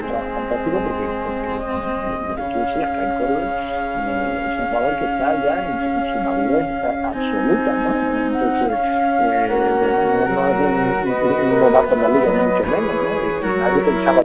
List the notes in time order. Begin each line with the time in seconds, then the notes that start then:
0.00 G#3 C4 G#4
1.59 D#5
2.36 C#3 C#4 F5
5.55 C#4
7.12 C4 D#4 G#5
8.32 F#5
8.68 C#4 F5
9.47 A#3 F#4 F#5
10.25 F#3 F#4 A#4
11.04 B3 B4 D#5
11.48 A#3
11.84 G#3 B3 E5
12.24 F#3 D#5
12.63 E3 G#4 C#5
13.42 F#3 F#4 A#4
13.83 E4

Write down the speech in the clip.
un trabajo fantástico porque porque vamos lo, que tú decías Kyle Korver eh, es un jugador que está ya en, su madurez eh, absoluta no entonces eh, bueno no no es un, novato en la liga ni mucho menos no y, nadie pensaba